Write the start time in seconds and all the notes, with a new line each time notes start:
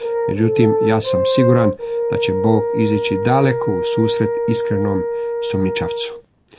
0.00 A#4
0.36 A4
1.03 C5
1.79 A#4